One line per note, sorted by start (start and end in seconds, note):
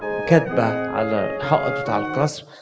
0.00 0.23 G#3
0.00 0.46 D#4
0.00 0.23 C5
0.00 0.45 G#5
0.25 0.48 A#3
0.25 0.35 C#5
0.35 0.46 D5
0.45 0.91 C4
0.45 1.84 G#4
0.45 0.92 D#5
0.45 0.91 F#5
0.91 1.37 C#4
0.91 2.06 C#5
0.91 1.15 F5
1.15 1.38 D#5
1.41 1.85 C#3
1.41 1.86 F5
1.84 2.28 D#3
1.84 2.28 F#4
1.84 2.28 F#5
2.09 2.28 C5